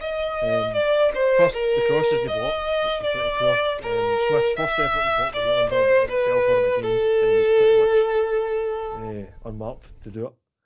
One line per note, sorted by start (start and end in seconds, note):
0.00 0.73 D#5
0.73 1.11 D5
1.14 1.52 C5
1.53 2.27 A#4
2.27 3.02 D#5
3.02 3.78 D5
3.82 4.56 A#4
4.56 5.32 E5
5.33 5.69 D5
5.69 6.07 C5
6.09 6.82 B4
6.82 9.10 A4